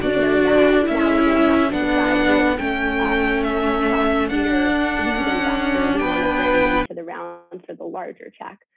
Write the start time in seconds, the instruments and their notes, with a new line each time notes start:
0.00 cello D4, viola F#4, violin A4 D5
0.82 viola E4, violin E5
0.88 cello C#4
1.70 cello B3, viola D4, violin F#5
2.57 cello A3, viola C#4, violin G5
3.43 violin E5
4.28 cello D4, viola D4, violin F#5
5.16 cello C#4
5.98 cello B3, violin B4 G5